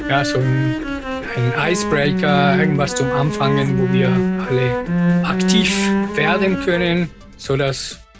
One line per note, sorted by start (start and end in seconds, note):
0.00 0.41 D4
0.41 0.82 D#4
0.82 1.02 C#4
1.02 1.22 C4
1.25 1.61 A#3
1.61 2.02 G#3
2.03 2.84 F#3
2.87 3.26 B3
3.26 3.66 G#3
3.66 4.44 F#3
4.44 4.85 B3
4.86 5.27 F3
5.28 5.67 F#3
5.67 6.07 G3
6.07 6.48 G#3
6.49 6.69 C#4
6.70 6.90 A#3